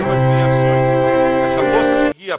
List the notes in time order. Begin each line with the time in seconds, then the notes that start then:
0.00 C3 E4 G4 C5
1.07 C4
1.60 A#3 D4